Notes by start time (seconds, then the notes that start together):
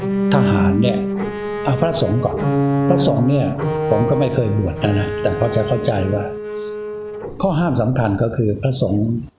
0.00 G3
1.22 G#3
2.40 C#3
3.62 D#3
4.82 G#3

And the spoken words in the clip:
ทหารเนี่ยเอาพระสงฆ์ก่อนพระสงฆ์เนี่ยผมก็ไม่เคยบวชนะนะแต่พอจะเข้าใจว่าข้อห้ามสำคัญก็คือพระสงฆ์